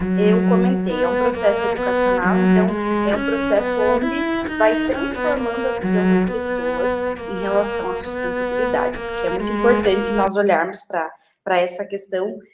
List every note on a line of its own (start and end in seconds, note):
0.00 0.89 F#3
0.89 1.34 B3
1.34 1.76 A#3
1.76 2.21 B3
2.24 2.68 F#3
2.68 3.13 G#3
3.14 3.57 C#4
3.57 4.01 B3
4.01 4.46 E4
4.47 4.92 D#4
4.94 5.15 C#4
5.15 5.36 B3
5.36 5.81 A#3
5.82 6.27 F#3
6.27 7.16 B3
7.16 8.04 A#3
8.04 8.93 B3
8.95 9.39 A#3
9.40 9.84 G#3
9.85 10.28 A#3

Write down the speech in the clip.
eu comentei, é um processo educacional, então é um processo onde vai transformando a visão das pessoas em relação à sustentabilidade, porque é muito importante nós olharmos para essa questão